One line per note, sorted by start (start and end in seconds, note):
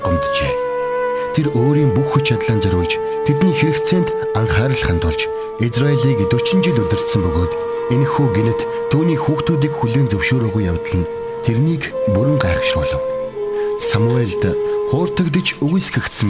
0.00 0.45 C#5
0.45 1.40 B4
1.42 5.71 A4
5.71 11.90 A#4
11.90 13.33 C5
13.33 13.81 G#4
13.81 14.28 A#4
14.28 15.23 G#4